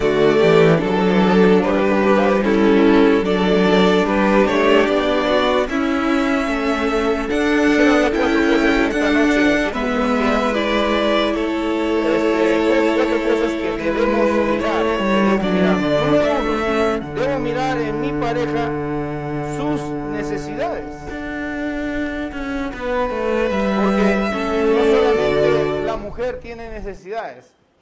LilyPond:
<<
  \new Staff \with { instrumentName = "violin" } { \time 4/4 \tempo 4 = 74 d''4 a'4 b'4 a'4 | d''4 b'8 cis''8 d''4 e''4~ | e''4 fis''4 g''4 fis''4 | e''4 d''4 cis''2~ |
cis''4 b'4 cis''4 d''4 | e''4 fis''2.~ | fis''1~ | fis''4 e''4. d''4. | }
  \new Staff \with { instrumentName = "violin" } { \time 4/4 fis'8 g'8 a'4 g'4 e'4 | a'4 g'4. fis'8 e'4 | a'1 | b'2 a'2~ |
a'4 b'4 a'2~ | a'1~ | a'1 | b'2 a'2 | }
  \new Staff \with { instrumentName = "viola" } { \time 4/4 a4 d'2 cis'4 | d'2. cis'4~ | cis'4 d'4 e'4 d'4 | b4 e'2.~ |
e'2. d'4~ | d'8 cis'8 d'2.~ | d'1~ | d'2 cis'4 fis'4 | }
  \new Staff \with { instrumentName = "cello" } { \time 4/4 d8 e8 fis4 g2 | fis4 g8 a8 b4 cis'4 | a4 d'4 cis'4 d'4 | gis2 a2~ |
a4 gis4 a8 g8 fis8 d8 | a4 d2.~ | d2 d'4. cis'8 | b8 a8 g4 a4 d4 | }
>>